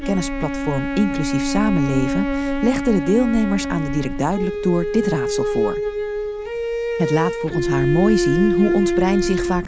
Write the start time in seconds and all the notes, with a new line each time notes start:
0.00 C#4
4.31 G#4
6.45 A#4
7.50 F4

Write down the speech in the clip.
kennisplatform Inclusief Samenleven legde de deelnemers aan de Direct Duidelijk Tour dit raadsel voor. Het laat volgens haar mooi zien hoe ons brein zich vaak